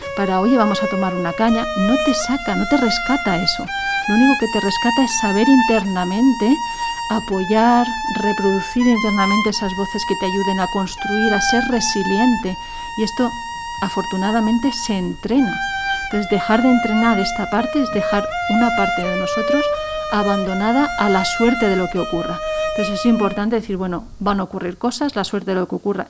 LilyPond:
\new Staff \with { instrumentName = "violin" } { \time 4/4 \tempo 4 = 82 cis''2 dis''4 f''4~ | f''4 g''8 gis''8 ais''4 a''4 | ais''2 a''2 | b''16 c'''8. ais''2 g''4 |
a''4 ais''2.~ | ais''4 g''4 f''2 | dis''4 f''4 d''4 dis''4 | f''2 dis''2 | }